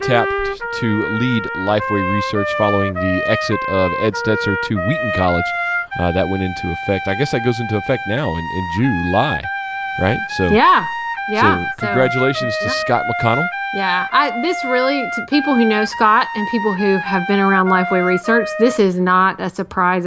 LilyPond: \new Staff \with { instrumentName = "trumpet" } { \time 4/4 \tempo 4 = 102 g'4 ais'2 c''4 | d''4 dis''4 c''4 ais'4 | dis''4 f''4 g''2~ | g''2 ais''4 gis''4 |
g''4. gis''8 ais''4 g''4 | f''4 dis''4 f''4 g''4 | f''2 g''4 ais''4~ | ais''8 gis''8 g''4 f''4 dis''4 | }